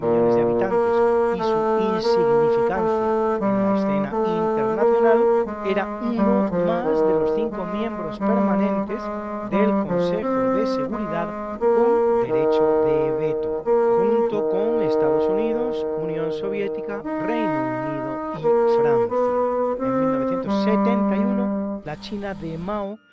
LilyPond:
\new Staff \with { instrumentName = "bassoon" } { \time 4/4 \tempo 4 = 88 ais,4 ais4 a4 ais4 | a4 g4 a4 ais4 | gis4 g8 f8 dis4 gis4 | g4 gis4 g8 f8 c'4 |
gis4 ais4 dis2 | ais4 dis2.~ | dis4 dis'2 ais4 | b4 c'4 g2 | }